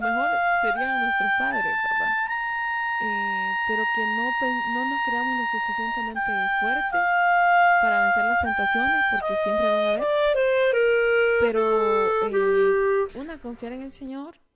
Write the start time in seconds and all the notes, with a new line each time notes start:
0.00 F5
0.75 G5
1.51 A5
2.27 A#5
6.14 G5
6.91 F5
8.44 G5
9.21 D#5
9.98 D5
10.35 C5
10.73 A#4
11.53 A4
12.31 G4